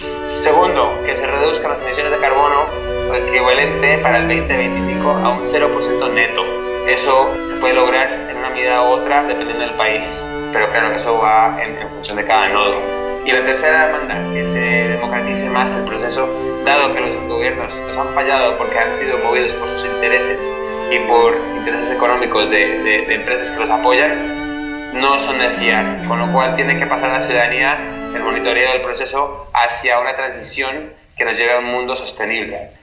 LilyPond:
<<
  \new Staff \with { instrumentName = "violin" } { \time 4/4 \tempo 4 = 67 d''2 e''4 d''8 cis''8 | d''4 cis''4 b'4 d''4 | e''4 fis''2.~ | fis''4.~ fis''16 d''4 e''4 d''16~ |
d''4.~ d''16 c''2 e''16~ | e''8. fis''4 g''4 a''4 g''16~ | g''4.~ g''16 fis''2~ fis''16 | e''4 fis''2 e''4 | }
  \new Staff \with { instrumentName = "violin" } { \time 4/4 a'4 b'4 cis''4 b'4~ | b'4 ais'4 fis'4 b'4~ | b'8 a'2.~ a'8~ | a'4.~ a'16 g'2 a'16~ |
a'8. g'2. c''16~ | c''4.~ c''16 d''4 c''4 b'16~ | b'8. a'2.~ a'16~ | a'2.~ a'8 g'8 | }
  \new Staff \with { instrumentName = "viola" } { \time 4/4 fis'2 g'4 fis'4 | g'8 e'8 cis'8 d'16 e'16 d'4 fis'4 | e'4 d'2.~ | d'2~ d'8. c'4~ c'16~ |
c'8. b4 e'2 g'16~ | g'8. a'4 g'4. fis'16 e'16 d'16~ | d'8. e'4 d'2~ d'16 | cis'4 d'2 cis'4 | }
  \new Staff \with { instrumentName = "cello" } { \time 4/4 d'4 b4 ais4 b4 | e4 fis4 b,4 b4 | cis'4 d'2 d4~ | d4.~ d16 b4 c'4 f16~ |
f8. g4 c2 c'16~ | c'8. b8 a8 b4 a4 b16~ | b8. c'4 d'2~ d'16 | a8 g8 f8 e8 d4 a4 | }
>>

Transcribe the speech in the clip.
Segundo, que se reduzcan las emisiones de carbono equivalente para el 2025 a un 0% neto. Eso se puede lograr en una medida u otra dependiendo del país, pero claro, eso va en, en función de cada nodo. Y la tercera demanda, que se democratice más el proceso, dado que los gobiernos nos han fallado porque han sido movidos por sus intereses y por intereses económicos de, empresas que los apoyan, no son de fiar, con lo cual tiene que pasar a la ciudadanía el monitoreo del proceso hacia una transición que nos lleve a un mundo sostenible.